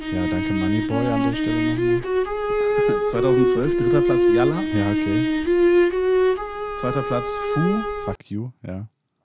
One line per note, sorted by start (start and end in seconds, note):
0.00 0.90 D#4
0.90 1.33 C#4
1.33 1.77 D#4
1.77 2.00 F4
2.03 2.25 F#4
2.25 3.14 G#4
3.14 3.60 F#4
3.64 4.54 F4
4.54 5.45 D#4
5.45 5.90 F4
5.90 6.36 F#4
6.36 8.15 G#4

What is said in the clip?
Ja, danke Moneyboy an der Stelle nochmal. 2012 dritter Platz Yalla. Ja, okay. Zweiter Platz Fu. Fuck you, ja.